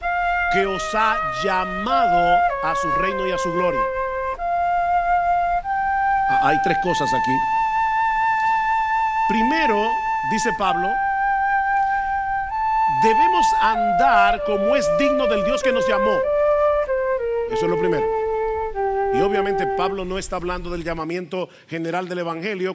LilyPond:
\new Staff \with { instrumentName = "flute" } { \time 4/4 \tempo 4 = 96 f''4 dis''2 f''4 | cis''4 c''2 f''4~ | f''4 g''2 a''4~ | a''1~ |
a''4 g''2. | a''2 f''4 d''4~ | d''4 c''4 d''4 c''8 ais'8 | a'2 g'2 | }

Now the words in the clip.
que os ha llamado a su reino y a su gloria. Ah, hay tres cosas aquí. Primero, dice Pablo, debemos andar como es digno del Dios que nos llamó. Eso es lo primero. Y obviamente Pablo no está hablando del llamamiento general del Evangelio.